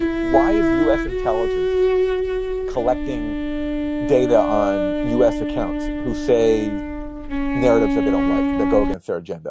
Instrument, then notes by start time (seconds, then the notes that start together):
viola
0.00 E4
1.09 F#4
2.75 D4
7.29 C#4